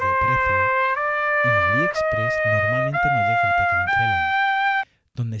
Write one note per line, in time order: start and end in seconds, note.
0.00 0.95 C5
0.95 1.92 D5
1.94 2.91 D#5
2.93 3.87 F5
3.87 4.83 G5